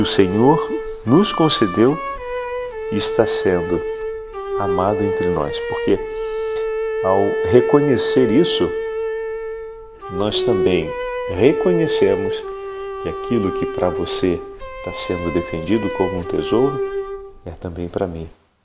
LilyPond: \new Staff \with { instrumentName = "viola" } { \time 4/4 \tempo 4 = 111 a'2 d''4. cis''8 | b'4 a'2. | g'4 a'4 ais'4 a'4~ | a'1~ |
a'2~ a'8 g'8 fis'4 | b'4 a'2 g'4~ | g'2. c''4~ | c''4 b'4 g'2 | }